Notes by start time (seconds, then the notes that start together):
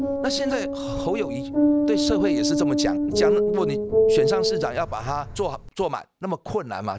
0.00 C#4
1.53 D4
3.11 G#3
3.91 A3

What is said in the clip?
那现在侯友谊对社会也是这么讲，讲如果你。选上市长要把它做做满，那么困难嘛？